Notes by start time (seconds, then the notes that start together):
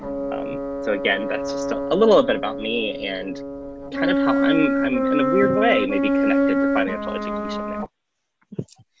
0.00 C#3
3.91 C#4
4.91 C4
5.87 C#4
6.86 G#3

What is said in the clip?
Um, so again, that's just a, a little bit about me and kind of how I'm I'm in a weird way maybe connected to financial education now.